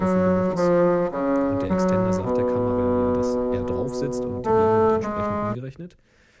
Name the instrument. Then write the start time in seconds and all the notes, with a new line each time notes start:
bassoon
0.00 F#3
0.55 F3
1.11 C#3
1.68 F#3
2.22 B2
4.43 A3
5.02 G#3